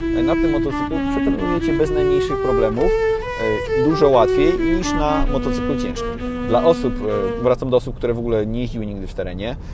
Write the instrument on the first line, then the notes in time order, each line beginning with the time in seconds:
viola
0.00 E4
0.70 D4
0.90 C#4
1.39 D4
1.59 E4
1.84 F#4
2.28 G4
2.77 A4
3.22 B4
3.67 A4
3.90 G4
4.14 F#4
4.58 E4
4.82 D4
5.05 C#4
5.26 B3
5.95 A#3
6.19 B3
7.08 A#3